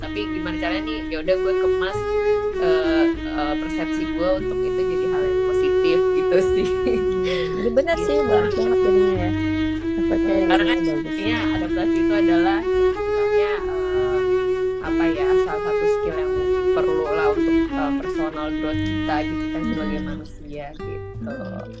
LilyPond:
\new Staff \with { instrumentName = "viola" } { \time 4/4 \tempo 4 = 95 dis'2 fis'4 gis'4 | fis'8 e'8 dis'2 fis'4~ | fis'1~ | fis'8 gis'4 fis'4 dis'4 e'8~ |
e'4. dis'4 e'4. | fis'8 gis'4 fis'2 e'8 | fis'8 gis'4 fis'4. gis'8 e'8 | cis'8 fis'16 e'16 dis'2. | }